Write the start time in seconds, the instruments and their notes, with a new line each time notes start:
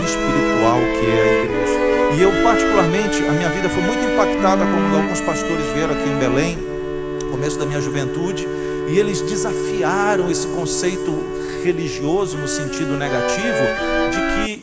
0.00 cello G#3, viola E4, violin B4 E5
0.75 cello A3, violin A4 C5
1.45 cello B3, viola D4, violin G#4 B4
2.17 cello C#4, viola E4, violin A4 E5
2.89 cello D4, viola D4, violin F#5
3.63 cello B3, violin B4
4.38 cello G3, violin E5
5.08 cello A3, violin A4
5.78 viola C#4
6.54 cello D3, viola F#4, violin D5
12.34 cello D4
12.67 cello C#4
13.02 cello B3, violin D5 G5
13.40 cello A3, violin C#5
13.75 cello B3, viola E4, violin D5
14.12 cello C#4, violin E5